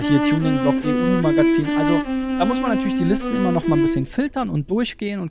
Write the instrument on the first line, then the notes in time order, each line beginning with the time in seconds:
viola
0.00 D4
0.41 C4
0.83 B3
1.23 E4
1.65 D4
2.04 C4
3.20 B3
3.63 E4